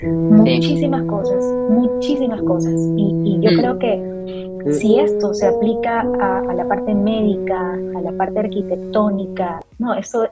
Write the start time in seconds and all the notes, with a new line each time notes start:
0.02 E3
1.19 B3
2.38 E3
3.61 F#3
4.80 G#3
5.40 A#3
6.01 B3
7.19 F#3